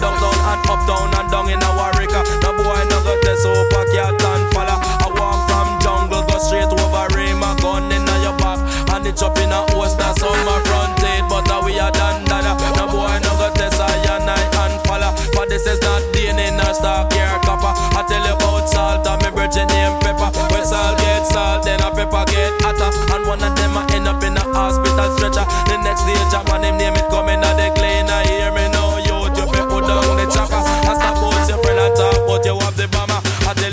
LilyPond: \new Staff \with { instrumentName = "trombone" } { \time 4/4 \tempo 4 = 59 f'4. fis'8 gis'4 ais'4 | gis'8 fis'8 f'4 dis'4 cis'4~ | cis'4 dis'4 gis'8 fis'8 f'8 dis'8 | cis'4 dis'2 ais'4 |
dis'4 f'4 dis'4 d'4 | dis'2 gis'4 cis'4 | c'4 f'4 dis'2~ | dis'8. cis'16 c'4 d'4 ais4 | }